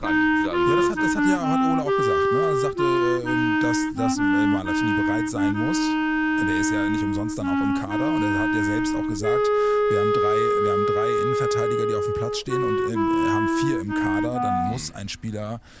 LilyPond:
\new Staff \with { instrumentName = "clarinet" } { \time 4/4 \tempo 4 = 130 dis'4 f'4 dis'8 d'8 c'4 | g'2 f'4 dis'4~ | dis'8 c'8 d'4 dis'4. d'8 | dis'1 |
cis'4 dis'2. | gis'1~ | gis'2. fis'4 | e'2 dis'4 b4 | }